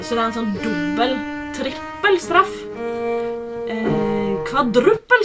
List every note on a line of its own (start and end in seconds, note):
0.00 0.55 D#4
0.58 1.68 D4
1.68 2.22 D#4
2.22 2.75 G#3
2.75 3.85 A#3
3.88 4.97 D#3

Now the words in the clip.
Så det er en sånn dobbel, trippel straff. Eh, kvadruppel